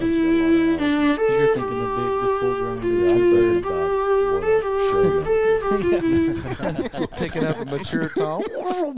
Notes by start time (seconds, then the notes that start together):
0.00 E4
0.78 D4
1.17 A4
1.58 G4
2.82 F4
3.63 G4
4.42 A4
4.61 G4
5.25 A4
5.61 G4
5.82 F4
6.00 E4